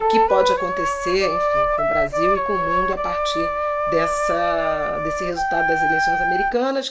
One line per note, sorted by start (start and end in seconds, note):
0.00 0.28 A4
0.28 0.56 B4
0.56 1.16 C#5
1.19 1.78 D5
1.78 2.07 E5
2.12 2.35 D5
2.35 2.94 C#5
2.95 5.33 D5
5.35 6.53 G5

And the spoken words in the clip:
que pode acontecer, enfim, com o Brasil e com o mundo a partir dessa, desse resultado das eleições americanas,